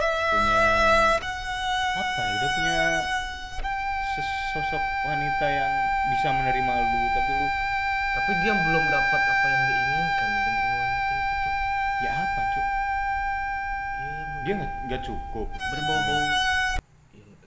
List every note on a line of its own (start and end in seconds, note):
0.00 1.20 E5
1.22 3.62 F#5
3.62 15.58 G5
15.58 16.78 F#5